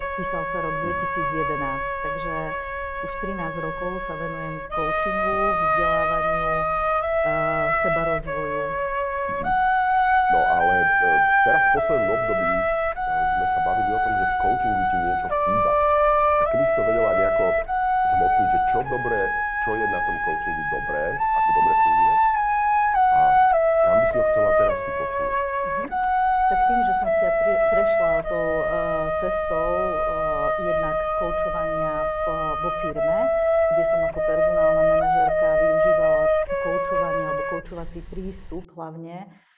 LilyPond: \new Staff \with { instrumentName = "flute" } { \time 4/4 \tempo 4 = 51 cis''1 | dis''2 e''4 cis''4 | fis''4 g''4 e''4 fis''4~ | fis''4 d''4 e''4 fis''4 |
gis''2 a''4 gis''8 fis''8 | e''8 dis''8 cis''4 fis''4 e''4 | dis''1 | e''4 dis''8. fis''16 dis''4 cis''4 | }